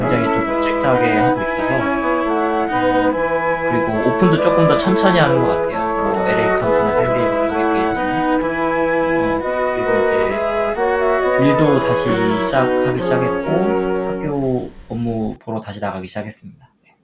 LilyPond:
<<
  \new Staff \with { instrumentName = "flute" } { \time 4/4 \tempo 4 = 134 e''2 fis''4 gis''4~ | gis''4 fis''2 gis''4~ | gis''8. cis''4 d''4 cis''4 b'16~ | b'8. cis''4 dis''4 e''4~ e''16~ |
e''8. fis''2 gis''4~ gis''16~ | gis''4 dis''2 e''4 | fis''8 e''8 dis''4 cis''2 | b'4 cis''4 ais'2 | }
  \new Staff \with { instrumentName = "saxophone" } { \time 4/4 gis'8 a'8 b'2. | cis''2 b'2~ | b'8. a'4 b'4 a'4 gis'16~ | gis'8. a'2 gis'8. a'16 b'16~ |
b'8. cis''4 b'2~ b'16~ | b'1 | cis''4. b'4. ais'4 | fis'4 gis'4 fis'2 | }
  \new Staff \with { instrumentName = "cello" } { \time 4/4 e'2 dis'4 e'4~ | e'2 dis'4 e'4~ | e'1~ | e'4.~ e'16 fis'4 b4 e'16~ |
e'4.~ e'16 dis'4 e'4~ e'16~ | e'4 fis'2 gis'4 | fis'4. gis'16 a'16 gis'4 fis'8 e'8 | dis'4 cis'2. | }
  \new Staff \with { instrumentName = "bassoon" } { \time 4/4 cis'4 gis4 b4 e'8 dis'8 | cis'8 b8 a4 b4 e4~ | e8. a4 gis4 a4 e16~ | e8. a8 gis8 fis4 e4 gis16~ |
gis8. a4 b4 e4~ e16~ | e4 b4 ais4 gis4 | ais4 b4 e4 fis4 | b,4 f4 fis2 | }
>>